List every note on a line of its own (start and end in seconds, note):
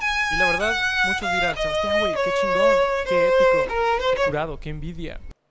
0.00 0.59 G#5
0.59 1.21 F#5
1.22 1.53 F5
1.56 2.15 D#5
2.15 3.05 C#5
3.05 3.66 C5
3.69 3.99 A#4
3.99 4.15 C5
4.16 4.31 C#5